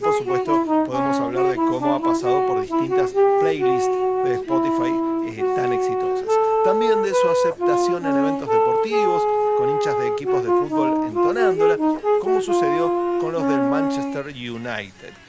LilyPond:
\new Staff \with { instrumentName = "saxophone" } { \time 4/4 \tempo 4 = 135 gis'8 fis'8 e'8 dis'8 cis'4 fis'8 e'8 | d'8 e'8 fis'4 e'8 fis'8 g'4 | fis'2 e'2 | fis'2 a'2 |
b'4 f'4 cis'4 a'4 | gis'2. fis'8 f'8 | dis'4 f'8 fis'8 gis'8 dis'8 gis'8 fis'8 | f'2 cis'2 | }